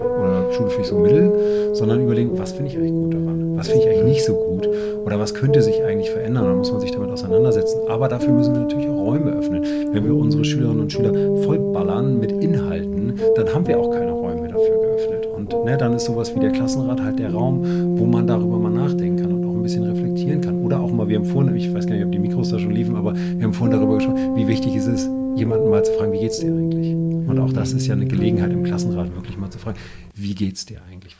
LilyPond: \new Staff \with { instrumentName = "tuba" } { \time 4/4 \tempo 4 = 66 b4 gis4. fis8 e4 | a4 gis4 a4 b4 | a4 d'2 d4 | g2~ g8 a8 ais4 |
a4 ais4 c'4 f4~ | f1~ | f2 c'2 | a4 e4 c4 f4 | }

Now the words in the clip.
oder Schule finde ich so mittel, sondern überlegen, was finde ich eigentlich gut daran? Was finde ich eigentlich nicht so gut? Oder was könnte sich eigentlich verändern? Dann muss man sich damit auseinandersetzen. Aber dafür müssen wir natürlich auch Räume öffnen. Wenn wir unsere Schülerinnen und Schüler vollballern mit Inhalten, dann haben wir auch keine Räume dafür geöffnet. Und ne, dann ist sowas wie der Klassenrat halt der Raum, wo man darüber mal nachdenken kann und auch ein bisschen reflektieren kann. Oder auch mal, wir haben vorhin, ich weiß gar nicht, ob die Mikros da schon liefen, aber wir haben vorhin darüber gesprochen, wie wichtig ist es, jemanden mal zu fragen, wie geht es dir eigentlich? Und auch das ist ja eine Gelegenheit im Klassenrat, wirklich mal zu fragen, wie geht es dir eigentlich?